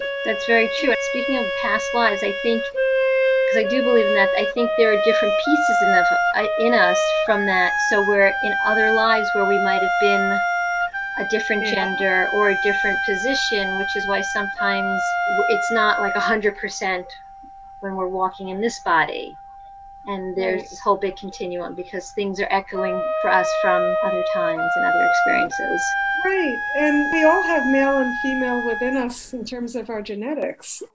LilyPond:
\new Staff \with { instrumentName = "clarinet" } { \time 4/4 \tempo 4 = 66 cis''2. c''4 | cis''4 dis''4 f''4 dis''4 | gis''4 g''4 f''2 | g''1 |
f''2 g''2~ | g''1~ | g''4 dis''2 f''4 | g''4 gis''2. | }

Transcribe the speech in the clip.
that's very true. Speaking of past lives, I think because I do believe in that. I think there are different pieces in of uh, in us from that. So we're in other lives where we might have been a different yeah. gender or a different position, which is why sometimes it's not like a hundred percent when we're walking in this body. And there's right. this whole big continuum because things are echoing for us from other times and other experiences. Right. And we all have male and female within us in terms of our genetics.